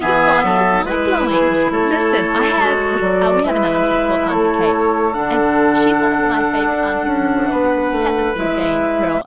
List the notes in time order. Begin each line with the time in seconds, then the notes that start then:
0.00 E3 B3 G#4 E5
0.43 F#3 A4
0.84 G#3 E4 B4
1.28 E3 G#4
1.70 A3 A4 C#5
2.56 G#3 F#4
3.01 F#3 D5
3.43 G#3 E4 B4 E5
4.28 A3 A4 C#5
5.12 D3 D4 F#5
6.64 D4
7.06 C#4
7.49 B3 B4
7.91 A3
8.34 G#3 E4 E5